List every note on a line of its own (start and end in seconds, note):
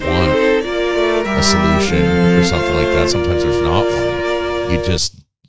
0.00 0.63 C4
0.00 0.62 D#4
0.00 0.32 G4
0.00 0.60 C5
0.32 0.63 A4
0.60 0.95 A#3
0.60 1.25 F4
0.60 1.88 A#4
0.60 1.23 D5
0.95 1.24 A3
1.24 1.87 G3
1.24 1.89 G4
1.24 1.83 E5
1.83 3.08 F5
1.89 2.49 F3
1.89 2.52 C4
1.89 2.50 A4
2.49 3.11 A3
2.49 4.98 F4
2.49 3.13 C5
3.11 4.98 A#3
3.11 4.98 A#4
3.11 4.98 D5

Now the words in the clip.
want a solution or something like that. Sometimes there's not one. You just,